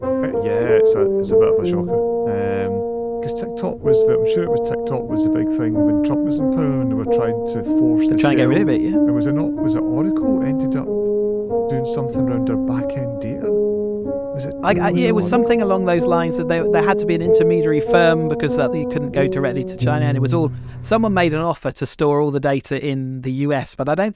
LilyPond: \new Staff \with { instrumentName = "tuba" } { \time 4/4 \tempo 4 = 94 c'8 ais8 a8 g8 a8 f8 ais4~ | ais2 a4 ais4 | dis'4 d'4 c'4 ais4 | dis'2 d'4 dis'4 |
c'4 gis4 ais4 c'4 | cis'4 gis4 cis'4 f4 | ais4 b4 gis4 a4 | ais4 b4 fis4 b,4 | }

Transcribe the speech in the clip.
Uh, yeah, it's a it's a bit of a shocker. Um, because TikTok was the, I'm sure it was TikTok was the big thing when Trump was in power and they were trying to force They're the trying to get rid of it, yeah. And was it not was it Oracle ended up doing something around their back end data? Was it? I, was yeah, it, it was something along those lines that they there had to be an intermediary firm because that they couldn't go directly to China, and it was all someone made an offer to store all the data in the US, but I don't